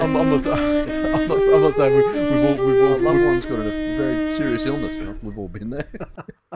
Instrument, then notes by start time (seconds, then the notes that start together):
viola
0.00 C4
0.44 D4
0.87 D#4
1.29 G4
1.71 G#4
2.13 D4
2.57 G4
2.99 F4
3.43 D#4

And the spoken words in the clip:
I'm, I'm not I'm not I'm not saying we've, we've all we've all My loved one's got a very serious illness. We've all been there.